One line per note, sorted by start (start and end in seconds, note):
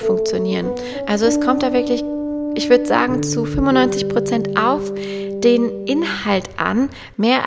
0.00 0.61 A3
0.62 0.91 B3
0.91 1.22 C#4
1.24 3.08 D4
3.09 3.70 D3
3.70 6.14 G3